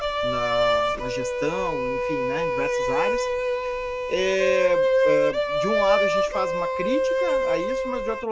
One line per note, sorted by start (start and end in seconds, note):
0.00 0.97 D5
0.98 4.37 B4
4.38 5.33 C5
5.33 6.29 D5
6.31 8.24 C5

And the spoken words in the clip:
na, na gestão, enfim, né, em diversas áreas. É, é, de um lado, a gente faz uma crítica a isso, mas de outro